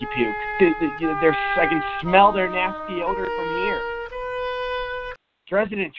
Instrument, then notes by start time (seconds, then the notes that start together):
oboe
0.00 G#4
1.02 G4
2.03 D#4
3.05 A#4
4.11 B4